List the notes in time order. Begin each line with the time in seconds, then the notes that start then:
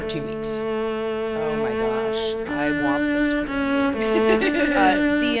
0.00 A3
2.47 D4
3.46 C#4
3.93 A3
4.40 D4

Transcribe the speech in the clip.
two weeks. Oh my gosh, I want this for you. uh, the